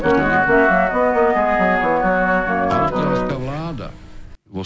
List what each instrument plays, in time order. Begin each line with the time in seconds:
0.00 bassoon A#3, clarinet C#4, oboe F#4, flute C#5
0.20 bassoon G#3, clarinet B3
0.46 bassoon A#3, clarinet C#4, flute E5
0.66 bassoon F#3, clarinet A#3
0.88 clarinet B3, bassoon B3, flute D#5
1.13 bassoon A#3
1.34 bassoon G#3, oboe G#4
1.58 bassoon F#3
1.79 bassoon E3, flute C#5
2.00 bassoon F#3, oboe F#4
2.45 bassoon F#2, clarinet A#3
2.69 oboe E4
2.88 bassoon B2, clarinet F#3, oboe D#4, flute B4